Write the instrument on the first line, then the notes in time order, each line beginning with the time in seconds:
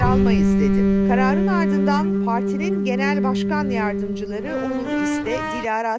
double bass
0.00 G3
4.46 C4
4.85 D4
5.26 D#4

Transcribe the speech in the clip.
almayız dedi. Kararın ardından partinin genel başkan yardımcıları Onur İste, Dilara